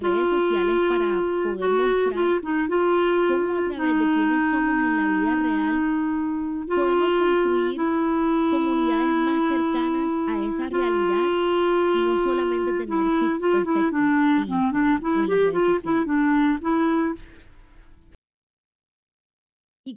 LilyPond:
\new Staff \with { instrumentName = "clarinet" } { \time 4/4 \tempo 4 = 112 f'2. fis'4 | f'8 dis'8 f'2 dis'4~ | dis'1~ | dis'8 f'2 e'4.~ |
e'1 | f'1 | e'4 f'8 e'8 d'4 c'8 d'8 | e'8 g'8 f'8 e'8 d'4 e'4 | }